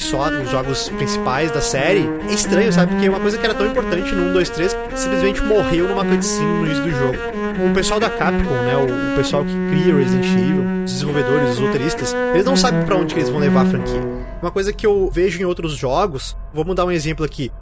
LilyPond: \new Staff \with { instrumentName = "cello" } { \time 4/4 \tempo 4 = 135 dis'8 d'8 c'8 ais8 gis4 ais4 | dis4 gis8 g8 f8 g8 gis8 ais8 | c'8 gis8 cis'4 ais4 c'4 | cis'8 c'8 ais8 fis8 gis4 cis'8 b8 |
ais8 gis8 fis8 gis8 ais8 fis8 b4 | cis'4 fis2.~ | fis4 b4 gis8 ais8 b4 | fis8 e8 dis8 b,8 fis4 b,4 | }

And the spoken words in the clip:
só os jogos principais da série, é estranho, sabe? Porque uma coisa que era tão importante no 1, 2, 3 simplesmente morreu numa cutscene no início do jogo. O pessoal da Capcom, né, o, o pessoal que cria Resident Evil, os desenvolvedores, os roteiristas, eles não sabem para onde que eles vão levar a franquia. Uma coisa que eu vejo em outros jogos, vamos dar um exemplo aqui.